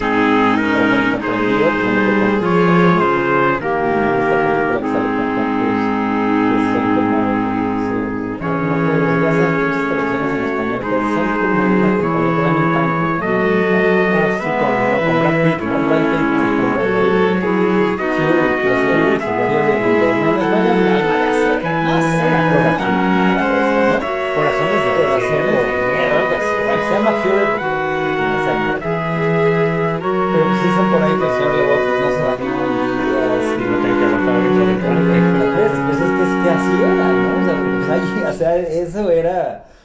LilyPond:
<<
  \new Staff \with { instrumentName = "trumpet" } { \time 4/4 \tempo 4 = 50 gis'8 ais'8 c''4 cis''8 c''8 ais'4 | gis'2. cis''4~ | cis''4 c''4 cis''4 dis''4 | e''4 cis''2 dis''4 |
e''4 fis''4 gis''4 fis''4 | e''4 dis''4. e''8 fis''4 | e''4 cis''4 dis''4 b'4~ | b'2 ais'2 | }
  \new Staff \with { instrumentName = "violin" } { \time 4/4 dis'4 gis'2 g'4 | dis'2. gis'4~ | gis'8 fis'8 gis'2 a'4 | b'4 e'4 a'8 gis'8 fis'4 |
gis'4 a'4 b'4 ais'8 c''8 | cis''4 b'2~ b'8 ais'8 | gis'4 ais'4 b'4 fis'4 | f'8 fis'8 gis'4 fis'2 | }
  \new Staff \with { instrumentName = "clarinet" } { \time 4/4 c'8 cis'8 dis'4 f'4 ais4 | c'2. cis'4~ | cis'4 dis'4 e'4 fis'4 | b8 e'8 cis'4 fis'8 e'8 dis'8 cis'8 |
b8 e'4 dis'8 e'8 dis'8 cis'4 | fis'2 gis'4 fis'4 | gis'4 fis'2 dis'4 | d'4 cis'2. | }
  \new Staff \with { instrumentName = "cello" } { \time 4/4 gis,4 gis8 g8 f8 cis8 dis4 | gis,2. e4 | a4 gis8 fis8 e4 fis4 | gis8 e8 a8 gis8 fis4 b8 a8 |
gis4 fis8 b8 e4 fis8 gis8 | ais4 b4 gis4 dis4 | e4 fis4 b,4 b8 a8 | gis8 fis8 f8 cis8 fis2 | }
>>